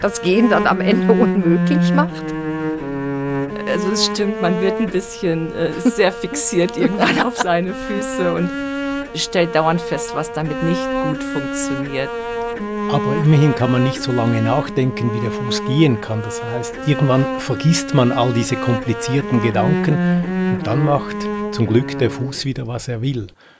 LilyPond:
\new Staff \with { instrumentName = "cello" } { \time 4/4 \tempo 4 = 86 ais8 gis8 fis4 f4 dis4 | cis4 gis4 a4 ais4~ | ais2. c'4 | cis'4 ais2 c'4 |
cis'4 ais4 gis4 ais8 c'8 | cis'4 gis2 ais4 | c'4 cis'4. c'8 ais8 gis8 | fis8 f8 fis8 dis8 gis4 cis4 | }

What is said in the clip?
das Gehen dann am Ende unmöglich macht? Also es stimmt, man wird ein bisschen äh, sehr fixiert irgendwann auf seine Füße und stellt dauernd fest, was damit nicht gut funktioniert. Aber immerhin kann man nicht so lange nachdenken, wie der Fuß gehen kann. Das heißt, irgendwann vergisst man all diese komplizierten Gedanken und dann macht zum Glück der Fuß wieder, was er will.